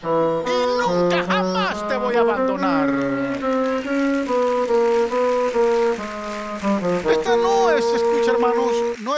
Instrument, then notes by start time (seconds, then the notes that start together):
bassoon
0.02 E3
0.43 B3
0.85 F3
1.26 F#3
1.70 G#3
2.12 A#3
2.35 C4
2.55 C#4
3.40 C4
3.84 C#4
4.26 B3
4.67 A#3
5.09 B3
5.53 A#3
5.97 G#3
6.61 G3
6.80 F3
7.02 D#3
7.25 A#3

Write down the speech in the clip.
y nunca jamás te voy a abandonar. Esta no es, escucha hermanos, no